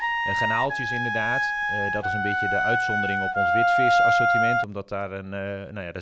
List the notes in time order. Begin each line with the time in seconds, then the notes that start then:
0.00 A#5
0.68 G#5
2.02 F#5
3.34 F5